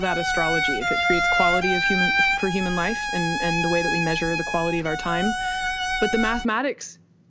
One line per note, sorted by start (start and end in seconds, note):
0.00 0.80 F#5
0.80 1.61 F5
1.61 2.38 G5
2.38 4.81 G#5
4.85 6.45 F#5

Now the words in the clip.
that astrology if it creates quality of human for human life and and the way that we measure the quality of our time. But the mathematics